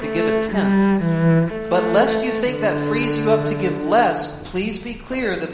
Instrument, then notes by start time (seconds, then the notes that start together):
cello
0.00 A3
0.51 G3
0.99 E3
1.49 A3
2.45 D3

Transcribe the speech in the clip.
to give a tenth. But lest you think that frees you up to give less, please be clear that